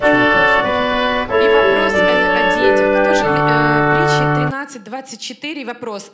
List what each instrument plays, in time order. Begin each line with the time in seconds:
0.00 tuba D4, trombone F#4, oboe A4, clarinet D5
0.31 tuba C#4
0.63 tuba B3, oboe B4
1.28 tuba A3, trombone E4, oboe A4, clarinet C#5
1.62 tuba G3
1.92 tuba F#3, trombone D4, clarinet D5
2.26 clarinet C#5
2.59 tuba G3, clarinet B4
2.93 oboe G4
3.22 tuba D3, oboe F#4, clarinet A4